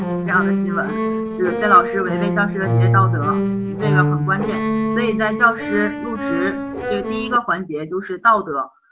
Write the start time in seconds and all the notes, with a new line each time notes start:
0.00 F3
0.31 G3
0.87 A3
1.48 A#3
2.06 F3
2.63 A#2
3.22 G3
3.81 D3
4.43 A3
5.58 D4
6.15 C#4
6.81 B3
7.03 A3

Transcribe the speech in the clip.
这样的新闻，就有些老师违背教师的职业道德，这个很关键。所以在教师入职这个第一个环节就是道德，